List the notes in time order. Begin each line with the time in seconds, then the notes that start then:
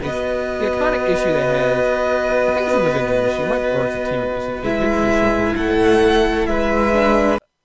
0.00 B3 F#4 B4 D#5
4.62 G#3 E4 E5
5.55 A3 A4 F#5
6.46 G#3 B4 E5
6.92 D4